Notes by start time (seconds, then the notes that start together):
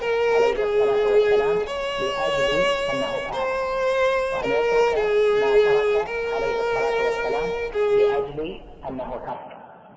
0.00 A#4
0.56 G#4
1.66 C#5
3.32 C5
4.42 A#4
4.95 G#4
6.06 A#4
7.73 G#4